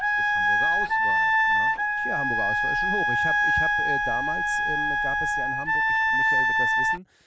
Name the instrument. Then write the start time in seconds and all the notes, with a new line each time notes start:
clarinet
0.00 G#5
0.89 A5
1.76 G#5
5.66 A5